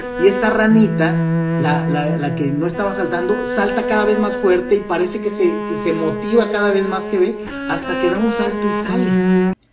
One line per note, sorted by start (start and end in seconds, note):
0.00 0.68 B3
0.68 2.73 E3
2.73 4.74 B3
4.74 7.47 G#3
7.49 7.82 C#4
7.82 8.16 C4
8.16 8.50 A#3
8.50 8.84 G#3
8.88 9.53 F#3